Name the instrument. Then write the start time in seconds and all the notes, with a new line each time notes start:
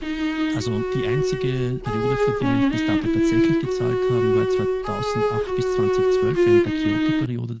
viola
0.02 D#4
0.60 F#4
1.84 G#4
2.40 C#4
2.70 D#4
3.04 E4
3.63 F#4
4.83 G#4
5.47 F#4
6.35 F4
6.64 D#4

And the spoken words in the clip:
Also die einzige Periode, für die wir bis dato tatsächlich gezahlt haben, war 2008 bis 2012 während der Kyoto-Periode.